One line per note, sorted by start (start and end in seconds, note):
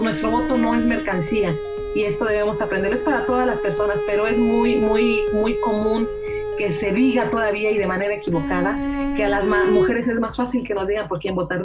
0.00 1.07 D#4
1.08 8.31 G#4
8.32 9.39 C#4
9.40 9.92 F#4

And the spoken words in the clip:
Nuestro voto no es mercancía y esto debemos aprender. Es para todas las personas, pero es muy, muy, muy común que se diga todavía y de manera equivocada que a las mujeres es más fácil que nos digan por quién votar.